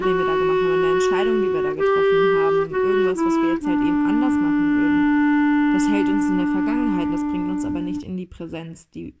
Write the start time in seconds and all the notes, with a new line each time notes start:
0.00 F#4
1.77 G4
2.69 F#4
3.13 E4
3.60 D4